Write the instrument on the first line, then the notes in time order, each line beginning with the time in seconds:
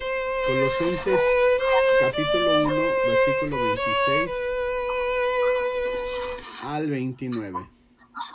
violin
0.00 C5
1.05 B4
1.58 C5
2.12 D5
2.67 C5
3.51 B4
3.76 C#5
4.26 B4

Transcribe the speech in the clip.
Colosenses capítulo 1, versículo 26 al 29.